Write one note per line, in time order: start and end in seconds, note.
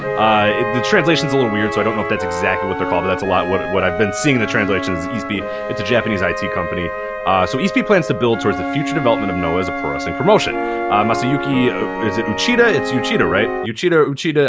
0.00 1.07 G#3
0.00 2.16 G#4
0.00 1.09 C5
0.00 1.06 D#5
1.06 1.60 C#4
1.06 2.15 C#5
1.06 2.13 E5
1.62 2.16 E4
2.15 2.69 D#4
2.15 3.23 A4
2.15 2.66 C5
2.15 3.22 F#5
2.66 3.21 C#4
2.66 3.20 C#5
3.21 3.75 C4
3.21 10.45 G#4
3.21 4.27 D#5
3.21 3.75 G#5
3.76 4.27 G#3
3.76 4.30 F#5
4.27 5.34 C#4
4.27 5.34 C#5
4.27 5.37 E5
5.37 8.30 G#3
5.37 8.31 C5
5.37 8.31 D#5
8.30 10.44 C#4
8.30 10.45 C#5
8.30 11.53 F5
10.45 10.98 A#3
10.45 12.58 C#4
10.45 11.51 F4
10.98 11.51 G#3
11.51 12.60 F#3
11.51 12.58 A#4
11.51 13.66 D#5
12.58 13.66 G#3
12.58 13.65 C4
12.58 13.14 G#4
13.15 13.66 F#4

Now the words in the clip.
Uh, it, the translation's a little weird, so I don't know if that's exactly what they're called, but that's a lot what what I've been seeing in the translation is Eastby. It's a Japanese IT company. Uh, so Eastby plans to build towards the future development of Noah as a pro wrestling promotion. Uh, Masayuki, uh, is it Uchida? It's Uchida, right? Uchida, Uchida.